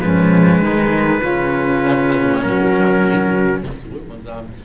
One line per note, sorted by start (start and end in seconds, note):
0.00 0.60 F3
0.00 1.21 G#3
0.00 0.61 C#4
0.00 2.40 B4
0.60 1.20 D#3
0.60 1.20 D#4
1.20 2.41 C#3
1.20 3.62 C#4
1.20 2.40 F4
2.42 3.63 F#3
2.42 3.63 F#4
2.42 3.62 A#4